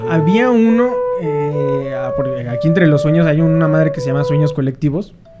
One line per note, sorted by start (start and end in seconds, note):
0.00 0.57 A4
0.65 1.22 B4
1.22 1.51 A4
1.51 1.81 B4
1.81 2.41 C#5
2.46 3.36 D5
3.36 3.94 C#5
3.94 4.55 B4